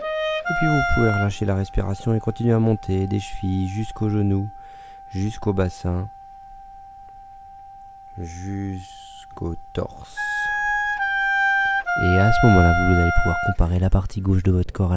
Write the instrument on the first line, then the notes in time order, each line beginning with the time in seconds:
clarinet
0.00 D#5
0.44 F5
1.27 G5
10.16 G#5
10.98 G5
11.85 F5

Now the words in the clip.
Et puis vous pouvez relâcher la respiration et continuer à monter des chevilles jusqu'aux genoux, jusqu'au bassin, jusqu'au torse. Et à ce moment-là, vous allez pouvoir comparer la partie gauche de votre corps à